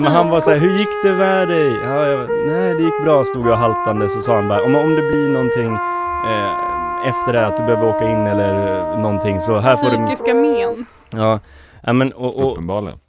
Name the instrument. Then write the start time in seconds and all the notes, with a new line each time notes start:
trombone
0.00 D#4
0.57 G#4
2.27 A#4
2.82 G#4
3.09 G4
3.43 F4
3.95 G4
4.24 G#4
4.54 A#4
5.68 F4
7.35 D#4
9.62 D4
10.19 A#3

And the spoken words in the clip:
men han var så här, hur gick det med dig? Ja, jag, nej det gick bra, stod jag haltande så sa han bara, om, om det blir någonting eh, efter det att du behöver åka in eller eh, någonting så här får du Psykiska men. Ja, ja men och, och Uppenbarligen.